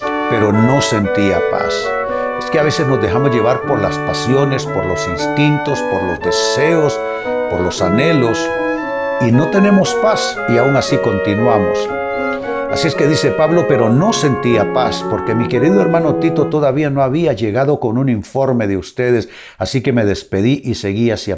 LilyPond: <<
  \new Staff \with { instrumentName = "trumpet" } { \time 4/4 \tempo 4 = 116 d''4 e''4 fis''4 e''4 | d''2 cis''4 d''4~ | d''4 e''4 fis''4 gis''4 | a''4 fis''2 e''4 |
gis''4 a''4 gis''4 fis''4 | f''4 dis''2 f''4 | fis''8 f''8 dis''2 cis''4~ | cis''4 a'4 b'4 gis'4 | }
  \new Staff \with { instrumentName = "horn" } { \time 4/4 a'2 d''4. cis''8~ | cis''8 b'8 a'2.~ | a'2. b'4 | cis''2 b'8 a'8 gis'4 |
b'4 cis''4 gis'4 ais'8 c''8 | cis''2 c''4 cis''4~ | cis''2 c''4 gis'4~ | gis'4 fis'2 e'4 | }
  \new Staff \with { instrumentName = "trombone" } { \time 4/4 fis'4 e'4 b'4. fis'8~ | fis'2 e'4 fis'4~ | fis'4 e'4 d'2 | e'2 dis'4 e'4~ |
e'2 dis'8 f'8 fis'4 | gis'4 ais'4 gis'2 | cis'4 ais'4 gis'8 fis'8 f'4 | cis'2 b2 | }
  \new Staff \with { instrumentName = "tuba" } { \time 4/4 d'4 cis'4 b8 a8 gis8 ais8 | b4 fis8 g8 a4 d4~ | d4 cis'4 d'4 b4 | a2 b4 e4 |
e'8 dis'8 cis'4 b4 ais4 | gis4 fis4 gis4 cis'8 c'8 | ais8 gis8 fis4 gis4 cis4 | f4 fis8 e8 dis4 e4 | }
>>